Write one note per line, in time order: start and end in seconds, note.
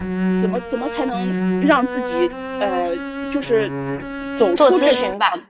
0.00 0.55 F#3
0.57 1.12 A#3
1.12 1.69 F#3
1.74 2.30 B3
2.30 2.86 C4
2.86 3.43 C#4
3.43 4.00 C#3
4.01 4.56 C#4
4.56 5.14 B3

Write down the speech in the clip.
怎么怎么才能让自己呃就是走做咨询吧，